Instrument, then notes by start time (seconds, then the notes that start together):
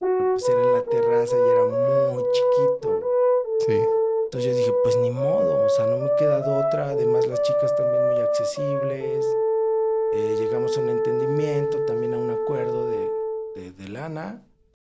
horn
0.01 F#4
0.41 B4
0.86 A#4
1.27 B4
1.69 C#5
2.14 B4
2.81 A4
3.01 B4
3.44 A4
4.32 B4
5.14 C#5
5.99 D5
6.41 E5
6.88 A4
7.31 D5
8.55 C#5
9.00 A4